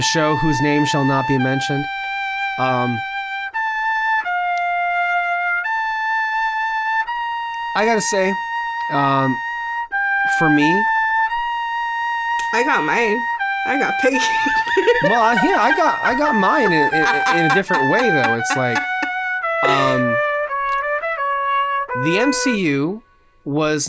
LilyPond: \new Staff \with { instrumentName = "trumpet" } { \time 4/4 \tempo 4 = 85 a''2 g''2~ | g''4 a''4 f''2 | a''2 ais''2~ | ais''2 g''4 a''4 |
ais''2. g''4 | a''8. ais''2~ ais''16 a''4 | g''4 a''8 g''8 fis''4. e''8 | d''4 cis''8 d''16 e''16 cis''4 b'4 | }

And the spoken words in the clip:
show whose name shall not be mentioned, um, I gotta say, um, for me, I got mine. I got Peggy. well, I- yeah, I got I got mine in, in, in a different way though. It's like, um, the MCU was